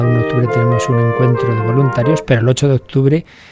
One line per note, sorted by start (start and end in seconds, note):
0.00 0.46 D#3
0.00 0.44 G4
0.00 0.46 A#4
0.00 0.45 D#5
0.44 0.89 A3
0.44 1.33 F4
0.44 0.90 C5
0.44 0.69 F5
0.70 0.91 D#5
0.89 1.11 A#3
0.89 1.57 A#4
0.89 1.34 D5
1.12 1.35 G#3
1.34 1.58 G3
1.34 1.57 G4
1.34 1.78 C5
1.57 1.79 F3
1.57 2.01 F4
1.57 1.78 A4
1.78 2.00 G3
1.78 2.00 G4
1.78 2.01 A#4
2.00 2.23 A3
2.00 2.25 D#4
2.00 2.23 C5
2.00 2.24 C5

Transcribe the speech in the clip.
el 1 de octubre, tenemos un encuentro de voluntarios, pero el 8 de octubre